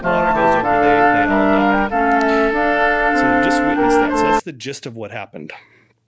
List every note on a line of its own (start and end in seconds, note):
0.00 0.32 F3
0.00 0.62 A3
0.00 0.34 F4
0.00 0.63 A5
0.32 0.61 E3
0.32 0.63 G4
0.61 1.23 D3
0.61 1.87 D4
0.61 1.26 A4
0.61 1.26 F5
1.28 1.90 G3
1.28 1.90 A#4
1.28 1.58 E5
1.58 1.72 F5
1.72 1.88 G5
1.90 2.51 A3
1.90 2.54 C#4
1.90 3.77 A4
1.90 2.20 F5
2.20 2.51 E5
2.51 3.12 D4
2.51 4.40 D4
2.51 3.75 F5
3.12 3.75 C4
3.75 4.07 A#3
3.75 4.08 A#4
3.75 4.06 G5
4.08 4.40 A3
4.08 4.39 C5
4.08 4.40 A5